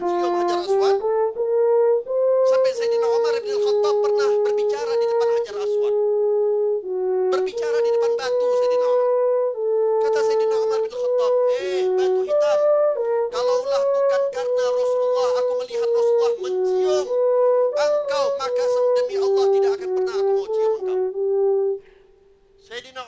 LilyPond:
\new Staff \with { instrumentName = "horn" } { \time 4/4 \tempo 4 = 88 f'4 g'8 a'8 ais'4 c''4 | ais'4 gis'2 ais'4 | gis'2 fis'4 ais'4 | b'2 a'2 |
b'4 fis'4 d''4 ais'8 b'8 | cis''4 b'2 ais'4 | fis'4 b'4 d''8 cis''8 b'4 | g'4 fis'8 g'8 a'8 fis'8 g'4 | }